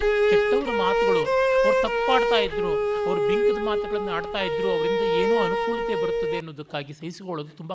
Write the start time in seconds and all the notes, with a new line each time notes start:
0.00 G#4
0.65 A#4
1.24 C5
1.85 A#4
2.50 G#4
4.37 A#4